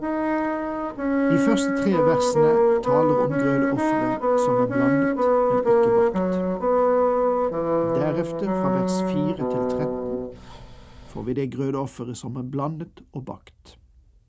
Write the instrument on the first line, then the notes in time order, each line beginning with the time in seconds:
bassoon
0.00 D#4
0.96 C#4
1.91 B3
2.33 A#3
2.83 B3
3.28 C#4
3.75 D#4
4.20 B3
4.69 C#4
5.16 B3
5.64 A#3
6.13 F#3
6.59 B3
7.50 E3
8.45 F#3
9.36 B2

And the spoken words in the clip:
De første tre versene taler om grødeofferet som er blandet, men ikke bakt. Deretter, fra vers 4 til 13, får vi det grødeofferet som er blandet og bakt.